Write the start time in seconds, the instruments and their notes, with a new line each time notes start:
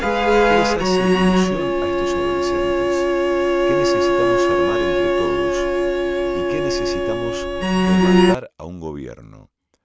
0.00 cello G#3, viola G#4, violin B4 F5
0.78 cello F#3, viola F#4, violin C#5 A#5
1.53 cello C#4, viola F4, violin G#5
7.61 cello F#3, viola F#4, violin A#5
8.01 viola F4